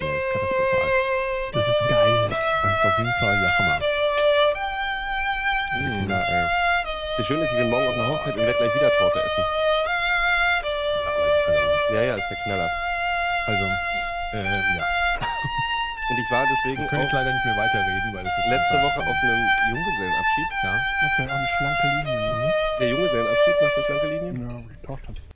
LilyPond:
\new Staff \with { instrumentName = "violin" } { \time 4/4 \tempo 4 = 79 c''2 d''4 e''4 | f''4 d''4 g''2 | f''4 dis''2 d''4 | dis''4 f''4 d''2 |
f''2. g''8 f''8 | ais''4 a''4 g''2 | f''4 g''4 a''4 g''4 | f''4 dis''4 d''2 | }